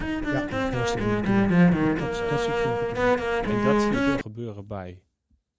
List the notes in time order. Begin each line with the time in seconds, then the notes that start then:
0.00 D#4
0.23 D4
0.51 C4
0.73 A#3
0.99 G#3
1.25 G3
1.49 F3
1.72 D#3
1.99 A#3
2.96 B3
3.18 A#3
3.46 G#3
3.93 C#4